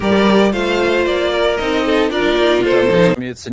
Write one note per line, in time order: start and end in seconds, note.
0.00 0.53 G3
0.00 0.52 G4
0.00 0.51 A#4
0.00 0.52 D5
0.52 1.05 A3
0.52 1.57 F4
0.52 1.31 C5
0.52 1.05 F5
1.05 1.58 A#3
1.05 1.57 D5
1.32 1.84 A#4
1.57 2.10 C4
1.57 2.10 D#4
1.57 2.09 D#5
1.85 2.11 A4
2.10 2.36 D4
2.10 2.89 F4
2.10 2.63 A#4
2.10 2.63 D5
2.37 2.61 D#4
2.61 2.88 F4
2.61 3.14 A4
2.61 3.14 C5
2.89 3.14 F3
2.89 3.14 D#4